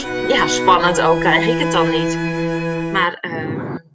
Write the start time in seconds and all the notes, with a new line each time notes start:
0.00 B2 D#4 B4 F#5
0.78 E3 E4 G#5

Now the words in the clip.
ja, spannend. Ook krijg ik het dan niet. Maar uh,